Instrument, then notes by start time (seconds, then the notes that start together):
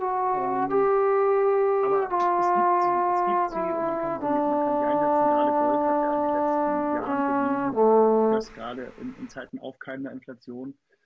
trombone
0.00 F#4
0.70 G4
2.10 F4
3.51 E4
4.20 D4
7.06 C#4
7.73 A3